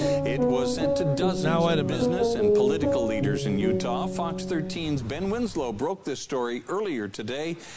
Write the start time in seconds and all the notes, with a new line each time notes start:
0.00 C#4
0.37 B3
0.79 C#4
1.20 F#3
1.99 B3
2.18 A#3
2.37 G#3
2.82 C#4
3.21 C#3
3.60 F#3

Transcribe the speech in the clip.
It was sent to dozens Now, wait of business and political leaders in Utah. Fox 13's Ben Winslow broke this story earlier today